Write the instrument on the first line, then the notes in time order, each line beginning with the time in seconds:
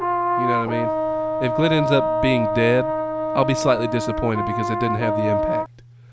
trombone
0.00 F4
0.68 D#4
4.34 F4
4.99 D#4